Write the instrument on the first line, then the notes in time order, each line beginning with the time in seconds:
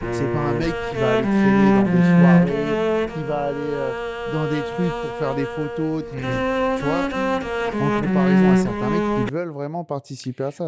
cello
0.01 A#2
0.63 A#3
0.94 A3
1.23 G3
1.85 F3
2.48 A3
3.08 A#3
6.22 C4
6.80 C#4
7.10 C4
7.41 A#3
7.72 G#3
8.05 F#3
8.65 G#3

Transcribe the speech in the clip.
C'est pas un mec qui va aller traîner dans des soirées, qui va aller euh, dans des trucs pour faire des photos, Hmm. tu vois, Mm. en comparaison à certains mecs qui veulent vraiment participer à ça.